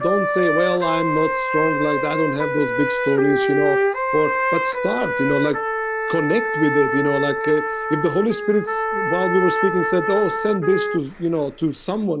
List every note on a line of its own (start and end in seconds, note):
0.00 0.79 D5
0.80 2.38 C5
2.38 3.17 B4
3.17 3.94 G4
3.94 4.73 C5
4.73 5.52 B4
5.53 8.29 A4
8.29 8.66 G#4
8.66 10.61 A4
10.61 11.01 G#4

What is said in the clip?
don't say, well, I'm not strong like. I don't have those big stories, you know, or but start, you know, like connect with it you know like uh, if the holy spirit while we were speaking said oh send this to you know to someone